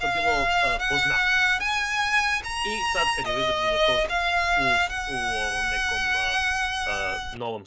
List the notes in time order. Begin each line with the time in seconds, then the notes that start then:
0.00 F5
0.79 F#5
1.60 G#5
2.43 A#5
3.24 D#5
4.09 F5
4.89 F#5